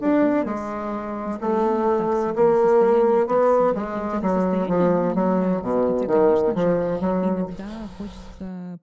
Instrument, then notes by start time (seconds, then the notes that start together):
bassoon
0.00 D4
0.45 G#3
1.40 A3
2.35 A#3
3.26 B3
3.74 G#3
4.22 F#3
4.67 F3
5.14 F#3
5.61 B2
6.07 D#3
6.54 F3
7.00 F#3